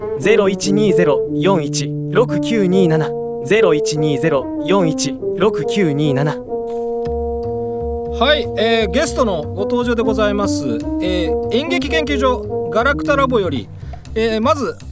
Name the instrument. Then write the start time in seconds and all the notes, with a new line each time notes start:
tuba
0.00 A3
0.23 G3
0.44 F#3
0.63 D3
0.87 A3
1.26 D3
2.28 D4
2.71 A#3
3.53 A3
3.95 A#3
4.39 D#4
4.57 D4
4.78 C4
5.20 G3
5.42 G#3
5.62 A#3
6.03 B3
6.48 A#3
9.57 B3
10.01 C4
10.40 D4
10.82 D#4
11.24 A#3
11.66 C4
11.88 A#3
12.07 G#3
12.49 A#3
12.90 D#3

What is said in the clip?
0120-416927 0120-416927はい、えーゲストのご登場でございます、えー演劇研究所ガラクタラボより、えーまず